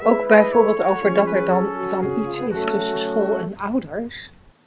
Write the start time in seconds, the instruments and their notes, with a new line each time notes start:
0.00 tuba G#3, trombone E4, horn B4, trumpet E5
0.29 trumpet D#5
0.52 tuba A3, trumpet C#5
0.76 trombone F#4, horn A4
1.01 tuba F3, trombone C#4, horn G#4
1.26 trumpet B4
1.51 tuba F#3, trumpet A4
1.75 horn F#4
2.01 tuba C#3, trumpet G#4
2.24 horn F4
2.38 trombone B3
2.50 tuba F#3, trombone A3, horn C#4, trumpet F#4